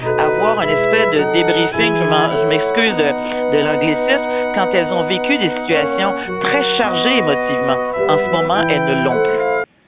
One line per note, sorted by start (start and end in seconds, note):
0.00 0.60 A3
0.00 0.57 D#4
0.00 0.59 F#4
0.00 0.59 B4
0.59 1.15 G#3
0.59 1.16 E4
0.59 1.15 B4
0.59 1.16 E5
1.15 1.72 F#3
1.15 1.72 D#4
1.15 1.72 A4
1.15 1.71 F#5
1.71 2.31 E3
1.71 2.85 E4
1.71 2.29 G#4
1.71 2.28 G#5
2.30 2.87 A3
2.30 2.87 C#5
2.30 6.83 F#5
2.87 5.70 B3
2.87 5.70 D#4
2.87 5.67 B4
5.67 6.25 A#3
5.67 6.27 C#4
5.67 6.24 C#5
6.25 6.82 F#3
6.25 7.96 F#4
6.25 6.82 A#4
6.82 7.95 B3
6.82 9.08 B4
6.82 7.92 D#5
7.92 8.24 G3
7.92 8.52 B3
7.92 8.49 E5
8.24 8.52 F#3
8.52 9.10 E3
8.52 9.64 E4
8.52 9.10 G5
9.08 9.64 A3
9.08 9.64 C5
9.08 9.38 F#5
9.38 9.64 F5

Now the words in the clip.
avoir un espèce de débriefing, je m'excuse de, de l'anglicisme, quand elles ont vécu des situations très chargées émotivement. En ce moment, elles ne l'ont plus.